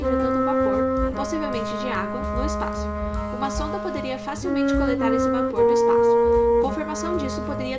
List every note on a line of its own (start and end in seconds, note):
0.00 1.11 C4
1.12 4.41 G#3
4.41 4.96 C#4
4.96 5.52 C4
5.55 6.65 A#3
6.65 7.76 G#3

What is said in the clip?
injetando vapor, possivelmente de água, no espaço uma sonda poderia facilmente coletar esse vapor do espaço. Confirmação disso poderia